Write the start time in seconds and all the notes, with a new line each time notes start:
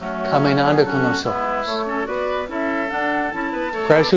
0.00 F#3 A3 C#4 F#4
0.62 B3 G#4
0.80 C#4 F#4 A4
1.22 G#3 B3 E4 B4
1.65 A3 C#5
1.85 C#4 A4
2.04 B3 F#4 B4 D5
2.47 C#4 E4 A4 E5
2.88 D4 F#5
3.31 C#4 E4 A5
3.51 B3 B4
3.71 A3 A4 C#5
3.92 B3 D5